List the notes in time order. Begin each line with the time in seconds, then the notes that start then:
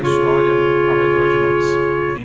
0.00 C#3 F4 G#4 C#5